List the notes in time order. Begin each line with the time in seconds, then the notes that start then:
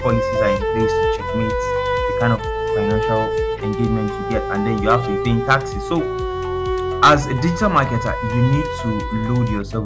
0.00 C5
0.60 A4
1.18 B4
2.38 A4
3.59 G4
5.97 F#4
7.19 B4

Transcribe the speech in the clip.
policies are in place to checkmate the kind of financial engagement you get, and then you have to be paying taxes. So, as a digital marketer, you need to load yourself